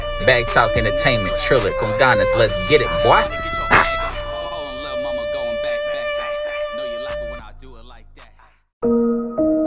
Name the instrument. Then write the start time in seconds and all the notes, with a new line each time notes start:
violin
0.00 D5
1.67 C5
2.48 D5
3.29 E5
4.13 D5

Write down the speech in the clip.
Bag Talk Entertainment, Triller, con ganas. Let's get it, boy. Ah.